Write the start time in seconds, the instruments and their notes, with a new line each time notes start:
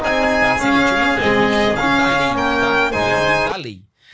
0.00 double bass C4, trombone D#4, oboe G#4, violin G#5
0.59 double bass C#4, trombone C#4, violin F5
1.18 trombone G#3, double bass C4, violin D#5
1.75 double bass C#4, trombone C#4, violin F5
2.34 double bass A#3, oboe A#4, violin G5
2.91 double bass G#3, trombone D#4, oboe C5, violin G#5